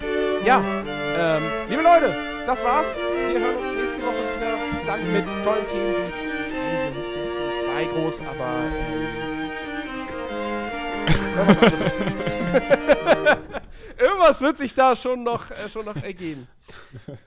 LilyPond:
<<
  \new Staff \with { instrumentName = "violin" } { \time 4/4 \tempo 4 = 143 d''4. e''8 f''4 e''4 | f''2 e''4 d''8 e''8 | f''8 g''4 f''2 g''8 | f''8 dis''4 d''4 g''4 a''8~ |
a''8 ais''2. g''8~ | g''1~ | g''8 f''2 g''4.~ | g''4 f''4. dis''4. | }
  \new Staff \with { instrumentName = "violin" } { \time 4/4 a'4 b'8 cis''8 d''4 cis''4 | d''2 c''4 ais'4 | a'8 g'4 c''4 ais'4. | a'8 ais'2. c''8~ |
c''8 d''2. ais'8~ | ais'2.~ ais'8 c''8~ | c''4. ais'2~ ais'8 | c''8. d''16 c''4 ais'2 | }
  \new Staff \with { instrumentName = "viola" } { \time 4/4 fis'4 g'4 a'2~ | a'2~ a'8 g'8 f'4~ | f'8 dis'2 d'4 dis'8~ | dis'8 g'4 f'4 dis'4.~ |
dis'8 f'2. dis'8~ | dis'1~ | dis'4. d'4 dis'4.~ | dis'2 d'4 g'4 | }
  \new Staff \with { instrumentName = "cello" } { \time 4/4 d'4 g4 d4 a4 | d'2 a4 ais8 c'8 | d'8 c'8 ais8 a4 ais4 dis8 | f8 g8 a8 ais4 dis'8 d'8 c'8~ |
c'8 ais2. dis8~ | dis2~ dis8 dis'8 d'8 c'8 | ais8 gis4 ais8 gis8 g8 f8 dis8~ | dis8 g8 gis8 f8 ais4 dis4 | }
>>